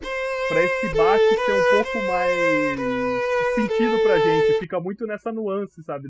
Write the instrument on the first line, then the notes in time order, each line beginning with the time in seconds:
violin
0.03 C5
0.93 A4
1.37 B4
1.84 C5
2.77 B4
3.68 A4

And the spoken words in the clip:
pra esse baque ser um pouco mais sentido pra gente. Fica muito nessa nuance, sabe?